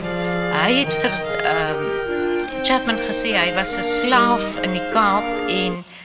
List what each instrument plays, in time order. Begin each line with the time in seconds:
0.00 double bass F3, viola G#4, clarinet D5, violin F5
0.82 double bass D#3, viola A#4, clarinet D#5, violin G5
1.25 viola G#4, violin F5
1.64 double bass D#4, viola G4, clarinet A#4, violin G5
2.06 double bass D4, viola F4
2.47 double bass C4, viola D#4, clarinet C5
2.87 double bass A#3
3.28 double bass G#3, violin F5
3.68 double bass A#3, viola D4, clarinet A#4
4.09 double bass G3, viola D#4, violin D#5
4.50 double bass G#3, clarinet C5, violin F5
4.93 double bass A#3, viola D4, clarinet A#4
5.32 clarinet G#4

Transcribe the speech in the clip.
Hy het vir ehm um, Chapman gesê hy was 'n slaaf in die Kaap en